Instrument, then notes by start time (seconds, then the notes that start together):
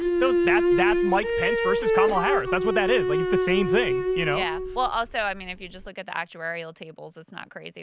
viola
0.00 F4
1.22 A#4
1.82 A4
2.14 G4
2.44 F#4